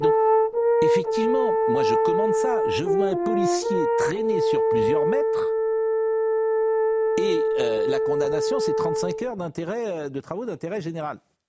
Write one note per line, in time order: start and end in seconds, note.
0.00 0.52 A4
0.53 1.04 A#4
1.04 2.85 A4
2.85 3.11 G4
3.11 3.62 F4
3.62 4.13 A#4
4.14 9.32 A4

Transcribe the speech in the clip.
Donc effectivement, moi je commande ça, je vois un policier traîner sur plusieurs mètres et la condamnation c'est 35 heures d'intérêt de travaux d'intérêt général.